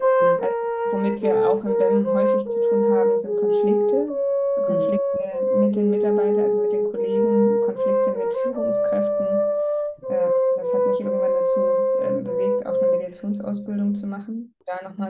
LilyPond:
\new Staff \with { instrumentName = "horn" } { \time 4/4 \tempo 4 = 147 c''4 ais'2 a'4 | ais'4 c''4 ais'2 | gis'2 cis''2~ | cis''4 c''4 gis'2~ |
gis'4 ais'2 c''4 | ais'8 c''8 d''2.~ | d''8 c''4. b'4 c''4~ | c''2 b'4 c''4 | }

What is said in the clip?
Ja. Also, womit wir auch im BEM häufig zu tun haben, sind Konflikte. Konflikte mhm. mit den Mitarbeitern, also mit den Kollegen, Konflikte mit Führungskräften. Ähm, das hat mich irgendwann dazu ähm, bewegt, auch eine Mediationsausbildung zu machen, da nochmal